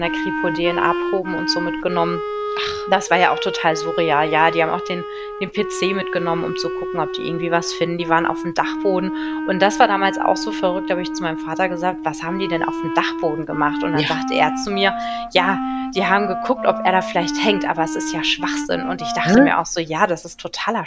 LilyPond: \new Staff \with { instrumentName = "clarinet" } { \time 4/4 \tempo 4 = 98 dis'4 f'4 dis'4 gis'4~ | gis'4 ais'4 gis'2~ | gis'4 fis'2.~ | fis'4 e'4 dis'2~ |
dis'1 | e'2 d'4 c'4 | ais4 c'4 ais4 a4 | d'4 dis'4 d'8 c'8 ais4 | }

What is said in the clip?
der Kripo DNA-Proben und so mitgenommen. Ach, das war ja auch total surreal. Ja, die haben auch den, den PC mitgenommen, um zu gucken, ob die irgendwie was finden. Die waren auf dem Dachboden. Und das war damals auch so verrückt. Da habe ich zu meinem Vater gesagt, was haben die denn auf dem Dachboden gemacht? Und dann ja. sagte er zu mir, ja, die haben geguckt, ob er da vielleicht hängt, aber es ist ja Schwachsinn. Und ich dachte hm? mir auch so, ja, das ist totaler